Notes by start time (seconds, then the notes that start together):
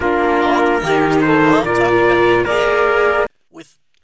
0.00 A#3 D4 F4 A#4
0.82 D#3 D#4 G4
1.21 A4 C5
1.62 A#2 F4 A#4 D5
2.44 A#3 G#4 A#4 D5